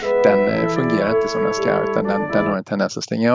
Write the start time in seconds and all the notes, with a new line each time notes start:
0.00 G#3 B3 B4 E5
0.23 F#3
0.52 E3 E4 A4
0.75 G#4 D5
1.00 A4 C#5
1.07 A3
1.56 G3
2.04 F#3 D4 D5
2.28 E3 E4 G#4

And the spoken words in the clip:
Den eh, fungerar inte som den ska utan den, den har en tendens att stänga